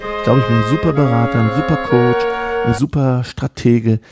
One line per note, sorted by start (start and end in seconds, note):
0.00 0.93 G#3
0.00 1.87 G#4
0.00 0.93 C5
0.00 0.94 D#5
0.93 1.39 C#4
0.93 2.78 C#5
0.93 1.88 F5
1.43 1.88 C4
1.87 2.78 A#3
1.87 2.78 A#4
1.87 2.78 F#5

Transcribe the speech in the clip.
Ich glaube, ich bin ein super Berater, ein super Coach, ein super Stratege.